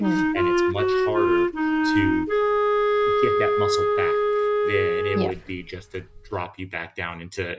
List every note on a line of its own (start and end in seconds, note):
0.00 0.34 D#4
0.34 0.72 F4
0.74 1.12 F#4
1.12 1.49 F4
1.53 2.26 D#4
2.26 5.30 G#4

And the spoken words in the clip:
Mm. And it's much harder to get that muscle back than it would be just to drop you back down into